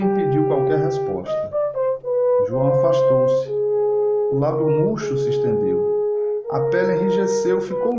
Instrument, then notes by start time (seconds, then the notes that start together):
horn
0.00 G4
1.25 D#5
1.51 D5
1.74 C5
2.03 B4
2.50 C5
3.45 G#4
4.45 A#4
4.98 G#4
6.44 A#4
7.68 B4